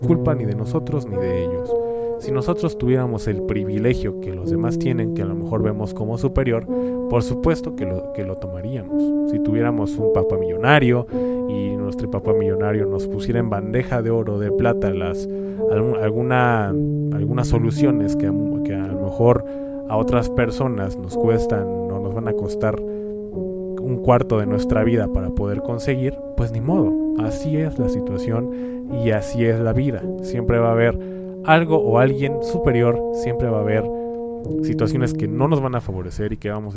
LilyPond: \new Staff \with { instrumentName = "tuba" } { \time 4/4 \tempo 4 = 54 b,4 b8 ais8 gis4 fis4 | e4 fis4 b4 cis'4 | d'4 a4 b4 a8 g8 | fis4 g4 a4 d4 |
d'4 cis'4 b4 ais4 | gis4 fis4 b4 cis'4 | dis'8 cis'8 b4 cis'4 fis4~ | fis8 gis8 ais2 dis4 | }